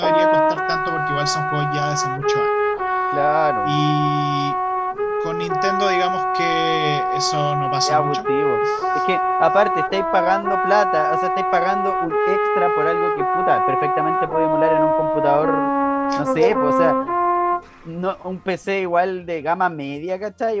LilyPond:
\new Staff \with { instrumentName = "trombone" } { \time 4/4 \tempo 4 = 109 dis'4 fis'2. | gis'4 fis'2.~ | fis'4 gis'4 fis'2~ | fis'2. gis'4 |
fis'2 e'4 fis'4~ | fis'2 gis'2 | fis'2 dis'2 | cis'4. c'16 ais16 c'4 f'4 | }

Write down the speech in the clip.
debería costar tanto porque igual son juegos ya de hace muchos años. Claro. Y con Nintendo, digamos que eso no pasa es abusivo. Es que, aparte, estáis pagando plata, o sea, estáis pagando un extra por algo que, puta, perfectamente puede emular en un computador, no sé, pues, o sea, no, un PC igual de gama media, ¿cachai?